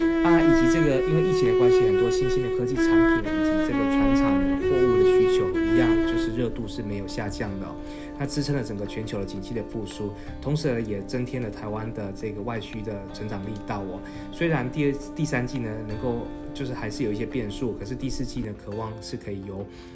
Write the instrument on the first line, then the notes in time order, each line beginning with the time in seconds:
viola
0.00 E4
0.90 F#4
2.76 E4
3.24 D#4
3.70 C#4
4.61 F#4
5.52 E4
6.44 D4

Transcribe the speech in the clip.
啊，以及这个因为疫情的关系，很多新兴的科技产品以及这个船厂的货物的需求一样，就是热度是没有下降的，它支撑了整个全球的景气的复苏，同时呢也增添了台湾的这个外需的成长力道哦。虽然第二、第三季呢能够就是还是有一些变数，可是第四季呢渴望是可以由